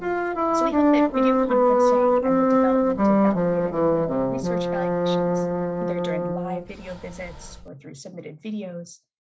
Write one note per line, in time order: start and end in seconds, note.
0.00 0.35 F4
0.35 0.71 E4
0.71 1.08 D4
1.12 1.47 C4
1.47 2.21 B3
2.21 2.95 C4
2.96 3.33 G3
3.33 3.70 F3
3.70 4.06 E3
4.06 4.42 C3
4.42 6.64 F3